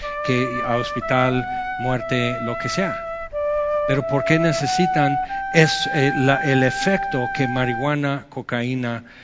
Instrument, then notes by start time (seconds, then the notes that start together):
flute
0.01 D5
1.00 E5
1.31 F#5
1.98 E5
3.31 D5
3.99 E5
4.60 F#5
5.27 G5